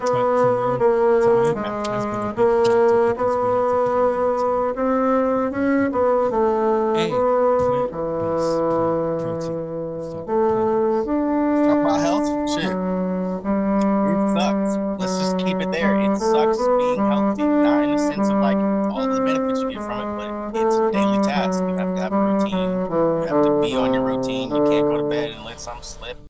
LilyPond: \new Staff \with { instrumentName = "bassoon" } { \time 4/4 \tempo 4 = 76 b4 ais4 gis4 ais4 | b2 c'4 cis'8 b8 | a4 b4 e2~ | e4 a4 d'2 |
fis4 g2 fis4 | g8 a8 b8 g8 d'4 g4 | c'4 gis4 a8 g8 fis4 | g8 fis8 e8 d8 c4 d4 | }